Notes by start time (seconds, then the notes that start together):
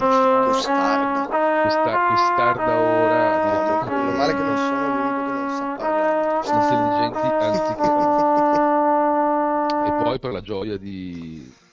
0.00 C4
0.64 C#4
1.32 D#4
1.92 F4
2.57 D#4
3.86 C#4
5.80 D#4
6.46 D4
7.14 D#4
7.77 D4